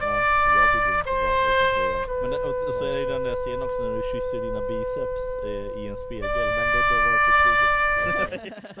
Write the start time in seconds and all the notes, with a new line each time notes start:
0.00 D5
1.05 C5
2.07 B4
6.21 D5